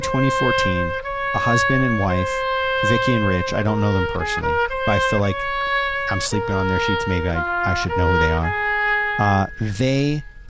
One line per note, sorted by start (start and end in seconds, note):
0.00 1.03 C5
1.03 2.08 C#5
2.08 3.66 C5
3.66 4.18 A#4
4.18 4.42 G#4
4.42 4.68 A#4
4.69 5.22 C5
5.22 6.28 C#5
6.31 7.33 A#4
7.33 7.86 F4
7.88 8.41 A#4
8.42 9.47 G#4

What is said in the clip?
2014, a husband and wife, Vicki and Rich, I don't know them personally, but I feel like I'm sleeping on their sheets. Maybe I, I should know who they are. Uh, they